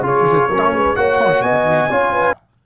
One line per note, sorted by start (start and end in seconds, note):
0.00 0.47 C#3
0.00 0.49 F4
0.00 0.49 G#4
0.06 0.95 C#5
0.49 0.72 F#3
0.49 0.96 C#4
0.49 0.72 A#4
0.72 0.96 G#3
0.72 0.96 B4
0.95 1.42 A#3
0.95 1.89 F#4
0.95 1.43 C#5
0.95 1.41 F#5
1.41 1.89 B3
1.41 1.90 D#5
1.41 2.33 G#5
1.90 2.33 C#4
1.90 2.33 F4
1.90 2.12 C#5
2.12 2.33 B4